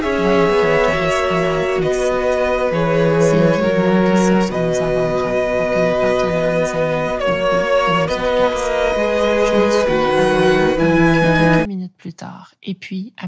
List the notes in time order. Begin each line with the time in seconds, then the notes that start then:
0.00 C#4 G#4 C#5 E5
0.48 B3
0.91 A#3 F#4
1.81 B3 B4 D#5
2.71 E3 G#4 C#5
3.59 F#3 F#4 A#4
4.49 B2 B4 D#5
6.30 B3
7.19 A#3 C#5
8.07 B3 B4 D#5
8.52 A#3
8.95 G#3 G#4
9.86 D#3 F#4 F#5
10.77 E3 E4 G#5
11.23 D#4